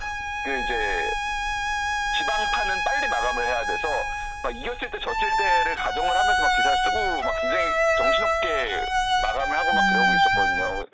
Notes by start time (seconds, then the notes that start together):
0.00 G#5
5.07 A5
5.77 F#5
7.21 E5
8.67 F#5
9.38 G5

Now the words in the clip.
그 이제 지방판은 빨리 마감을 해야 돼서 막 이겼을 때 졌을 때를 가정을 하면서 막 기사를 쓰고 막 굉장히 정신없게 마감을 하고 막 그러고 있었거든요.